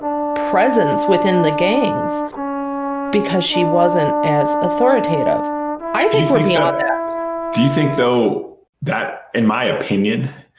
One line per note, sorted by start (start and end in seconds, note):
0.00 2.31 D4
2.36 3.49 C#4
3.49 5.79 D4
5.79 8.08 E4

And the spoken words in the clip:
presence within the gangs because she wasn't as authoritative. I think we're think beyond that, that. Do you think though that, in my opinion,